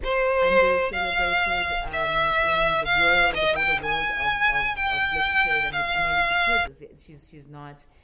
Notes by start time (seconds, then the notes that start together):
0.04 C5
0.92 F5
1.93 E5
2.84 F5
3.34 D#5
3.55 G5
3.82 G#5
4.76 G5
5.72 F5